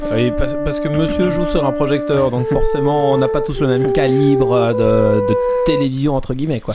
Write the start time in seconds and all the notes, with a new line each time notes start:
0.00 D4
2.35 A4
3.54 G4
4.69 B4